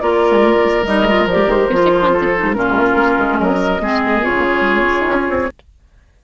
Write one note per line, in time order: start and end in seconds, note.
0.00 0.85 A#3
0.00 0.85 F4
0.00 2.12 A#4
0.00 0.85 D5
0.85 1.25 G3
0.85 1.06 D#4
0.85 1.27 D#5
1.07 1.28 F4
1.25 1.46 F3
1.25 1.72 G4
1.25 1.50 D5
1.46 1.67 D#3
1.46 2.53 C5
1.71 2.55 F3
1.71 2.35 F4
2.12 2.55 A4
2.36 2.54 D#4
2.53 2.96 A#2
2.53 3.80 C#4
2.53 3.39 F4
2.53 3.37 A#4
2.96 3.17 A#3
3.18 3.39 G#3
3.39 3.81 F#3
3.39 3.81 A#4
3.39 4.24 D#5
3.80 4.23 G#3
3.80 4.22 C4
3.80 5.51 G#4
4.22 5.07 C#3
4.22 5.49 F4
4.22 5.50 C#5
5.07 5.28 C#4
5.29 5.50 C4